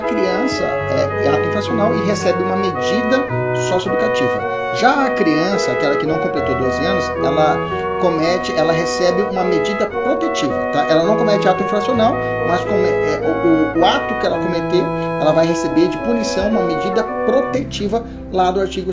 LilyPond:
<<
  \new Staff \with { instrumentName = "trumpet" } { \time 4/4 \tempo 4 = 109 e''2 dis''4 cis''4~ | cis''4 dis''4 b'4 dis''4 | fis''4 dis''4 e''4 fis''8 e''8 | dis''4 cis''2 dis''4~ |
dis''4 e''4 fis''8 e''8 dis''4 | cis''2 dis''4 e''4 | fis''4 dis''4 gis''2~ | gis''2 fis''8. a'16 d''4 | }
  \new Staff \with { instrumentName = "horn" } { \time 4/4 b'4 cis''4 b'2 | ais'4 b'4 fis'4 b'4 | cis''4 b'2 cis''4 | b'2 ais'4 b'4~ |
b'2 cis''4. b'8~ | b'4 ais'4 b'2 | cis''4 b'2.~ | b'4 cis''2 b'4 | }
  \new Staff \with { instrumentName = "trombone" } { \time 4/4 gis'1 | fis'2 dis'4 fis'4~ | fis'2 gis'4 fis'4~ | fis'4 gis'4 fis'2~ |
fis'4 gis'4 fis'2 | gis'4 fis'2 gis'4 | cis'4 fis'4 e'2~ | e'2 fis'2 | }
  \new Staff \with { instrumentName = "tuba" } { \time 4/4 e'8 dis'8 cis'4 gis4 e4 | fis4 b4 b,4 b4 | ais4 b4 ais8 gis8 ais4 | b4 e4 fis4 b4~ |
b8 ais8 gis4 ais4 b4 | e4 fis4 b8 ais8 gis4 | ais4 b4 e2 | e'8 dis'8 cis'8 b8 ais4 b4 | }
>>